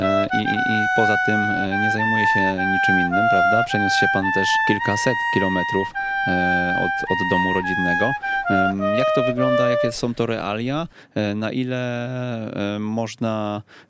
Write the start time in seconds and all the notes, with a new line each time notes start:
0.00 E5
0.29 F#5
0.43 G5
0.55 F#5
1.69 G5
1.97 A5
2.56 G5
3.10 F5
3.68 G5
4.22 A5
4.78 A#5
5.93 G5
7.06 A#5
7.62 G#5
8.21 G5
8.44 F5
8.78 D#5
9.36 D5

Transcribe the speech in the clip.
i, i poza tym nie zajmuje się niczym innym, prawda? Przeniósł się pan też kilkaset kilometrów E, od, od domu rodzinnego. Jak to wygląda, jakie są to realia, e, na ile e, można